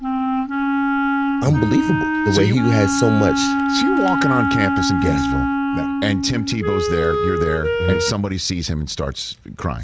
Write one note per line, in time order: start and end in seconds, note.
0.00 0.46 C4
0.46 1.48 C#4
1.50 2.51 D#4
2.51 6.58 C#4
6.59 7.60 G#4
7.60 8.11 A#4